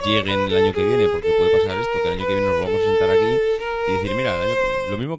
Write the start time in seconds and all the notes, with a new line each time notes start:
0.00 C#5
0.27 B4
0.49 A4
0.74 G#4
1.22 A4
1.69 A#4
2.19 B4
2.65 A4
3.59 A#4
4.05 C5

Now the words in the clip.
lleguen el año que viene, porque puede pasar esto, que el año que viene nos vamos a sentar aquí y decir, mira, lo mismo